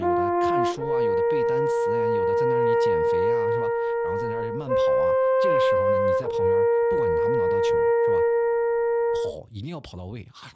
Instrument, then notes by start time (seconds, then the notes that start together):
horn
0.00 F4
0.77 A#4
4.67 C5
6.24 A#4